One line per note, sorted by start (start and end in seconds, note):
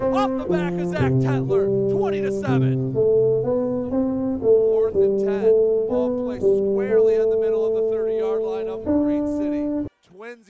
0.00 0.47 C4
0.47 0.97 F3
0.98 1.47 C3
1.47 2.46 G3
2.46 2.94 C3
2.94 3.43 A3
3.43 3.91 B3
3.91 4.40 C4
4.42 4.91 A3
4.93 5.40 G3
5.40 5.89 A3
5.89 6.38 B3
6.41 6.87 G3
6.87 8.84 A3
8.85 9.84 D4